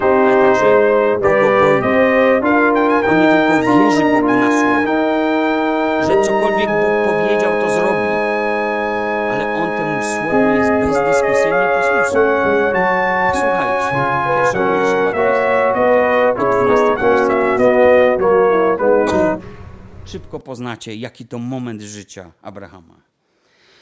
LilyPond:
<<
  \new Staff \with { instrumentName = "trumpet" } { \time 4/4 \tempo 4 = 99 c''2 d''4 dis''4 | f''8 g''16 gis''16 g''4 ais''4 gis''4 | g''2 ais''4 gis''4~ | gis''1~ |
gis''2 f''8 dis''8 f''4 | fis''4 a''4 gis''2 | fis''4 e''4 dis''4 cis''4 | fis''8 e''8 dis''4 cis''4 b'4 | }
  \new Staff \with { instrumentName = "horn" } { \time 4/4 g'4 c''4 b'4 c''4 | ais'1~ | ais'2. c''4~ | c''1~ |
c''4 dis''4 cis''2~ | cis''2.~ cis''8 b'8 | ais'4 cis''4 b'4 gis'4 | fis'2~ fis'8 e'8 dis'4 | }
  \new Staff \with { instrumentName = "trombone" } { \time 4/4 dis'2 g'2 | f'4 dis'4 f'8 dis'8 f'4 | dis'1~ | dis'1~ |
dis'4 gis'2. | cis'4 fis'2 f'4 | cis'4 fis'2 e'8 dis'8 | cis'4 b4 ais4 b8 dis'8 | }
  \new Staff \with { instrumentName = "tuba" } { \time 4/4 c'4 gis4 g4 c'4 | d'4 dis'4 d'2 | dis'2 g4 gis4~ | gis1~ |
gis4 c'4 cis'2 | a8 gis8 fis4 cis'4 cis4 | fis4 ais4 b4 cis'8 b8 | ais4 b4 fis4 gis8 fis8 | }
>>